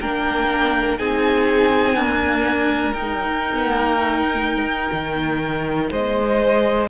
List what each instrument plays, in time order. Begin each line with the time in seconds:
0.00 cello A#3, viola D4, violin A#4 G5
0.97 cello C4, viola D#4, violin G#4 G#5
1.95 viola A#3, cello D4, violin A#4
2.93 cello D#4, viola D#4, violin G5
4.92 cello D#3
5.91 cello G#3, violin C5 D#5